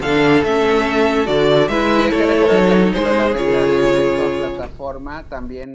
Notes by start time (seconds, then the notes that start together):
0.00 D3 D4 A4 F5
0.43 A3 C#4 E5
1.25 D3 F#4 D5
1.68 G#3 E4 B4 E5
2.10 A3 A4 C#5
2.49 F#3 D#4
2.92 G#3 G#4 C5
3.35 C#3 F4 C#5